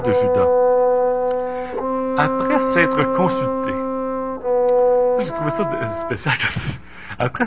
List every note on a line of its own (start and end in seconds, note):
0.00 1.76 B3
1.78 4.40 C4
4.40 5.28 B3
5.28 6.16 E4